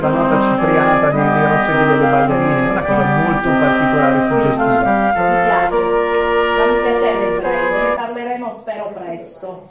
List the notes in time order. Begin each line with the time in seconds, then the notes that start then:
0.00 G#3 C4 D#4 C5
0.29 G3
0.57 F3 G#4 D5
1.10 G3 B3 G4 D#5
1.68 D#3 C4
2.00 F5
2.27 F3 G#4 D5
2.84 G3 B3 G4
3.42 C3 C4 D#5
4.00 C4
4.29 A#3
4.55 A3 F4 F5
4.84 G3 G4
5.11 F3 F4 A4
5.70 A#3 A#4 D5
7.42 B3 G#4 C5
7.70 D5